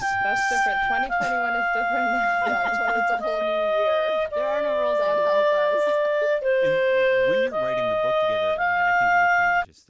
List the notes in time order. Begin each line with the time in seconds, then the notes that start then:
0.00 G5
1.08 F5
3.19 D#5
4.31 D5
6.41 C5
7.50 D#5
8.57 F5